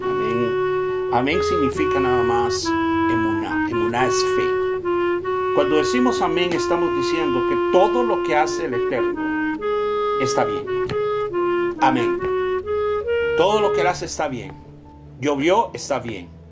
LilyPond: \new Staff \with { instrumentName = "clarinet" } { \time 4/4 \tempo 4 = 138 fis'2. gis'4 | fis'2 e'2 | dis'8 f'8 fis'2 f'4 | fis'2. f'4~ |
f'1 | fis'8 f'8 dis'4 gis'2~ | gis'8 fis'8 gis'4 f'4 dis'8 f'8 | fis'4 gis'4 ais'4 gis'4 | }